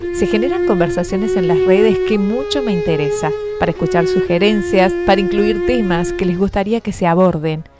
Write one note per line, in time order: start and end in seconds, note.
0.00 1.08 F4
1.08 2.12 F#4
2.12 3.73 G#4
3.76 4.27 F#4
4.27 6.41 F4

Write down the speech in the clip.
Se generan conversaciones en las redes que mucho me interesa, para escuchar sugerencias, para incluir temas que les gustaría que se aborden.